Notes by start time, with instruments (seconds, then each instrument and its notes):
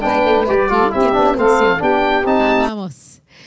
0.00 tuba B3, trombone D4, saxophone B4, oboe G5
0.24 tuba A3
0.48 tuba G3, trombone G4, oboe D5
0.69 trombone F4, saxophone A4
0.90 tuba C4, trombone E4, saxophone G4, oboe E5
1.13 tuba B3, trombone D4
1.37 tuba A3, trombone C4, saxophone A4, oboe F5
1.78 tuba B3, trombone D4, saxophone G4, oboe G5
2.25 tuba C4, trombone D#4, oboe A5